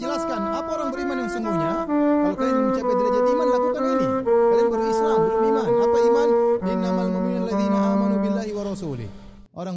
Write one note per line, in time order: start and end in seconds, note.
0.00 0.93 E4
0.93 1.40 F4
1.42 1.87 E4
1.87 2.34 D4
2.36 2.80 C4
2.80 3.74 B3
3.76 4.23 C4
4.24 4.70 A#3
4.70 5.64 A3
5.64 6.58 A#3
6.60 7.48 F#3
7.48 8.42 G3